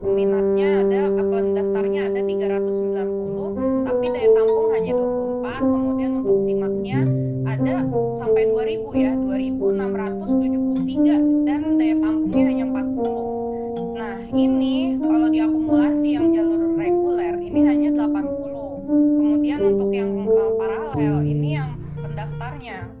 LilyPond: \new Staff \with { instrumentName = "tuba" } { \time 4/4 \tempo 4 = 89 g1~ | g4~ g16 c'8 b8 a4 b8.~ | b16 c'4 g4 c4 c'8 ais16~ | ais16 a4 c'4 g4 c'8.~ |
c'16 d'4 dis'4 c'4 ais8.~ | ais4~ ais16 c'4 dis'4 d'8. | e'4 f'4 d'4 cis'4 | d'4 g4 a4 d4 | }